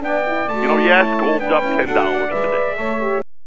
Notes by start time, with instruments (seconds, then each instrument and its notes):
0.00 double bass B3, horn D4, saxophone D5, trumpet G5
0.26 horn E4
0.48 double bass A3, horn F#4, trumpet A5
0.92 horn E4, saxophone C#5
1.36 double bass B3, horn D4, trumpet G5
1.43 saxophone B4
1.59 double bass C#4, horn E4
1.85 double bass D4, horn F#4, saxophone A4, trumpet F#5
2.11 saxophone D5
2.29 double bass G#3, horn B4, trumpet E5
2.76 double bass A3, horn A4, saxophone C#5
3.00 horn G4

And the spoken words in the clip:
You know, yes, gold's up ten dollars today.